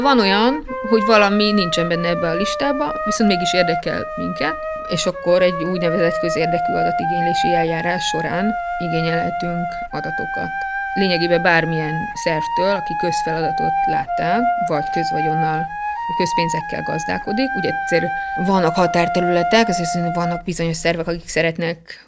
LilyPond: \new Staff \with { instrumentName = "flute" } { \time 4/4 \tempo 4 = 94 ais'4 c''4 dis''4 d''4~ | d''8 dis''8 f''4 dis''2 | cis''4 dis''4 f''4 g''4 | gis''4 f''2~ f''8 g''8~ |
g''2 gis''4 ais''4 | gis''4 g''4 f''4 g''4~ | g''8 gis''8 ais''4 gis''4 g''4~ | g''4 f''2. | }